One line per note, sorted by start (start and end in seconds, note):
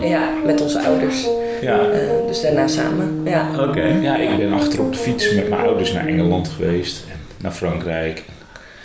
0.00 0.41 D#4
0.41 0.82 D4
0.84 1.23 C4
1.23 1.64 A#3
1.66 2.06 G#3
2.06 2.48 A#3
2.48 3.73 D#3
3.74 4.53 D#4
4.53 4.73 D4
4.77 4.97 C4
4.97 5.17 A#3
5.18 5.58 G#3
5.58 5.99 A#3
5.99 6.41 D#3